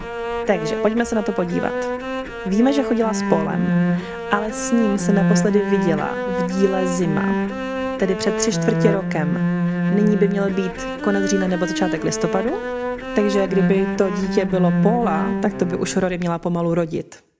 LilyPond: \new Staff \with { instrumentName = "cello" } { \time 4/4 \tempo 4 = 120 ais4 a4 ais4 b4 | c'8 ais8 a4 g4 f4 | ais4 c'4 f4 g4 | b4 c'4 g4 c'4 |
a4 e4 f2~ | f4 ais8 c'8 d'4 dis'4 | a4 b4 c'4 f8 g8 | gis8 g8 f4 g4 c4 | }